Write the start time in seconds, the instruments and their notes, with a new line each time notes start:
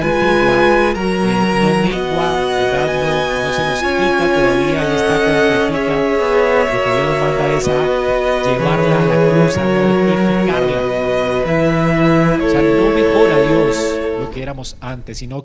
0.00 cello G#3, viola F4, violin B4 G#5
0.94 cello F#3, viola F#4, violin A#4 A#5
1.91 cello B3, violin D#5 F#5
2.87 violin G#5
3.80 cello C#4, viola F4, violin C#5
4.75 viola A4, violin D#5 F#5
5.72 viola G#4, violin C#5 E5
6.19 cello B3
6.69 cello A#3, viola F#4
7.62 cello B3, violin B4 D#5
8.58 cello E3, viola G#4, violin C#5
9.54 cello F#3, viola F#4, violin A#4
10.48 cello B2, violin B4 D#5
11.44 cello E3, viola E4, violin E5
12.39 cello A3, violin A4 C#5